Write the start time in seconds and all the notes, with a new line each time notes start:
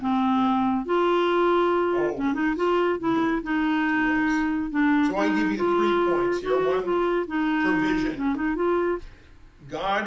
0.00 C4
0.85 F4
2.14 C#4
2.33 D#4
2.56 F4
2.99 E4
3.43 D#4
4.70 D4
5.14 D#4
5.56 F4
6.41 F#4
6.83 F4
7.27 D#4
8.14 C#4
8.35 D#4
8.55 F4